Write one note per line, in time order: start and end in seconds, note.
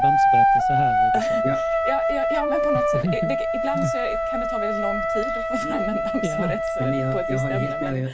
0.00 0.58 G5
0.58 1.19 F#5
1.19 2.41 E5
2.41 3.02 D5
3.05 7.95 E5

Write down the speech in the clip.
Bamse-berättelse här? ja. ja, ja, ja, men på något sätt. Det, ibland så kan det ta väldigt lång tid att få fram en Bamse-berättelse ja. jag, på ett visst ämne. Men